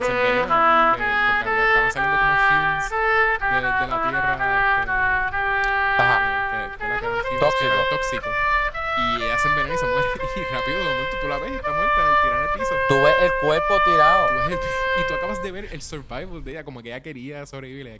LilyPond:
\new Staff \with { instrumentName = "oboe" } { \time 4/4 \tempo 4 = 124 b4 e'4 gis'4 a'4 | g'2 a'4 g'8 fis'8 | e'8 fis'8 g'4 fis'4 g'4~ | g'2 gis'8 ais'8 c''4~ |
c''4 d''4 e''4 d''4 | b'4 c''2. | d''2 c''2 | d''2 c''2 | }